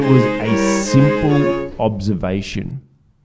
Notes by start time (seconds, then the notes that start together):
0.00 G#3 D#4 G#4 C5
0.40 E4 A#4 C#5
0.48 G3
0.83 G#3 D#4 G#4 C5
1.28 C#3 F4 C#5